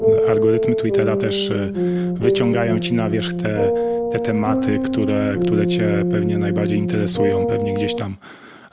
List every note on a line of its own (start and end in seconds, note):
0.00 0.88 A3
0.88 1.75 G3
1.75 2.19 F3
2.22 2.65 G3
2.65 3.55 F3
3.56 4.45 A#3
4.45 5.34 C4
5.35 7.14 F3
7.15 8.02 A#3